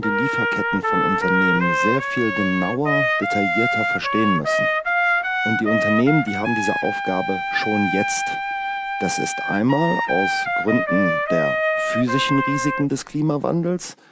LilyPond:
\new Staff \with { instrumentName = "trumpet" } { \time 4/4 \tempo 4 = 149 ais'2 a'4 ais'4 | c''4 cis''2 dis''4 | f''2 cis''4 dis''4 | f''4 fis''4 dis''4 f''8 fis''8 |
gis''4 g''2.~ | g''1 | ais''4 g''4 f''8 dis''8 d''4 | dis''2 c''2 | }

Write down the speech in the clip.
die Lieferketten von Unternehmen sehr viel genauer, detaillierter verstehen müssen. Und die Unternehmen, die haben diese Aufgabe schon jetzt. Das ist einmal aus Gründen der physischen Risiken des Klimawandels,